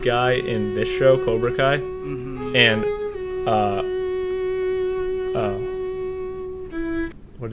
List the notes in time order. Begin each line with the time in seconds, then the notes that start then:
0.00 F#4
2.36 G#4
3.14 F#4
6.71 E4